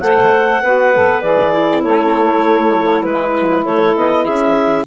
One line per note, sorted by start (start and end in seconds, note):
0.00 0.62 A3
0.00 0.61 A4
0.00 0.62 C5
0.00 1.21 F#5
0.62 1.22 B3
0.62 0.94 F#4
0.62 1.52 B4
0.94 1.21 A4
1.21 1.83 E3
1.21 1.81 G#4
1.21 1.81 D5
1.52 3.64 E4
1.82 3.04 A3
1.82 3.04 A4
1.82 3.03 C#5
3.03 3.65 G#3
3.03 4.84 E4
3.03 3.64 B4
3.64 3.95 A3
3.64 4.23 A4
3.64 3.95 C#5
3.95 4.25 B3
3.95 4.25 D#5
4.23 4.84 C#4
4.23 4.84 G#4
4.23 4.84 E5